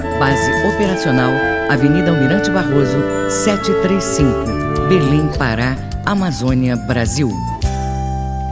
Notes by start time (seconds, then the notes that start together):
0.00 C#4 E4 A4 A5
0.92 G5
1.78 D4 F#5
2.69 G3 B4 E5
3.56 A3 C#4 A4
4.02 G4
4.45 D3 A3 F#4 D5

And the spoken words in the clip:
Base operacional, Avenida Almirante Barroso, 735, Belém, Pará, Amazônia, Brasil.